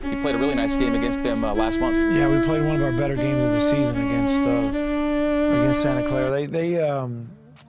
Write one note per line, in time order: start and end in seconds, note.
0.03 1.54 C#4
1.54 3.12 E4
3.15 3.93 D4
3.93 4.72 C#4
4.72 6.30 D4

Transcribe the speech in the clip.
You played a really nice game against them uh, last month. Yeah, we played one of our better games of the season against uh, against Santa Clara. They they um,